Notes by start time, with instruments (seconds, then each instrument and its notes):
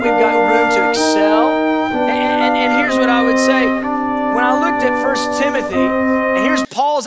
0.00 tuba A#3, trombone D4, horn A#4, trumpet F5
0.95 trombone D#4, tuba D#4, trumpet G5
1.91 tuba B3, trombone D4, horn G4
2.39 trumpet F5
2.86 trombone C4, tuba C4, trumpet D#5
3.81 trombone D4, trumpet D5
4.77 tuba B3
5.71 trombone C4, tuba C4, trumpet D#5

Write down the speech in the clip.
we've got room to excel. And, and, and here's what I would say when I looked at First Timothy, and here's Paul's